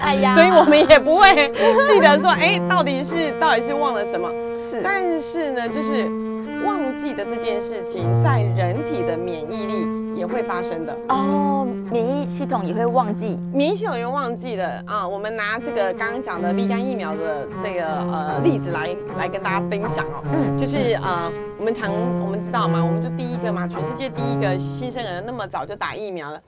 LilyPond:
\new Staff \with { instrumentName = "double bass" } { \time 4/4 \tempo 4 = 77 g4 c'8 ais8 a8 g8 f4 | ais2.~ ais16 a8.~ | a16 d'4 ais4 ais,4 ais8.~ | ais16 a4 ais4 g4 f8.~ |
f1 | ais8 gis8 g4 gis8 fis8 f8 cis8 | gis8 fis8 f8 dis8 cis4 gis4 | f4 e4 f8 dis8 cis4 | }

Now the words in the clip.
哎呀，所以我们也不会记得说，哎，到底是到底是忘了什么？是，但是呢，就是。忘记的这件事情，在人体的免疫力也会发生的哦，免疫系统也会忘记，免疫系统也会忘记的啊。我们拿这个刚刚讲的乙肝疫苗的这个呃例子来来跟大家分享哦，嗯，就是、嗯、呃。我们常我们知道嘛，我们就第一个嘛，全世界第一个新生儿那么早就打疫苗了。